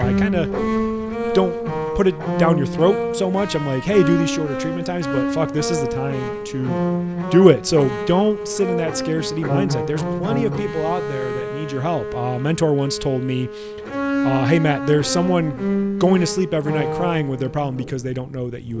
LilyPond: \new Staff \with { instrumentName = "double bass" } { \time 4/4 \tempo 4 = 108 g4 a4 ais4 dis4 | f4 ais4 dis'4 cis'4 | c'4 cis'4 ais4 gis4 | f4 fis4 gis4. ais8 |
c'8 gis8 cis8 dis8 f8 cis8 gis4~ | gis1~ | gis4 cis'2 c'4 | g4 gis4 dis2 | }